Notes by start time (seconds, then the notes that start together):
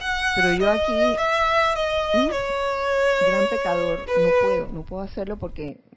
0.00 F#5
0.60 D#5
1.18 E5
1.75 D#5
2.31 C#5
4.07 B4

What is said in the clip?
Pero yo aquí, gran pecador, no puedo, no puedo hacerlo porque